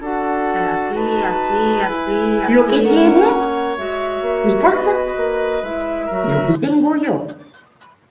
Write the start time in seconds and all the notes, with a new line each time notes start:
0.00 D4 F#4 A4 F#5
0.93 D#4 B4 A5
1.87 E4 G#5
2.82 A#3 C#4 C#5 F#5
3.76 G#3 F#4 E5
4.21 A#3
4.68 B3 B4 D#5
5.16 A#3
5.62 G#3 E4 E5
6.05 F#3 F#4 A#4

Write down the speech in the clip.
O sea, así, así, así, así. Lo que tiene mi casa lo que tengo yo.